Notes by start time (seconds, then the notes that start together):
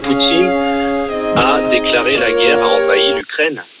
0.00 C#4 G#4 F5
1.06 C4 D#4 D#5
2.13 A#3 F4 A#4 C#5
2.69 G4